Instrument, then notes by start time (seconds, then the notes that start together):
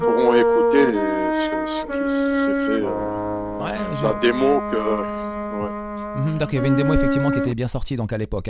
bassoon
0.00 A#3
0.92 D#4
1.87 C#4
2.80 G#2
3.75 G#3
6.53 C#4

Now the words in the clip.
pourront écouter ce, ce qui s'est fait. Ouais, je... La démo que. Ouais. Mmh, D'accord, il y avait une démo effectivement qui était bien sortie donc à l'époque,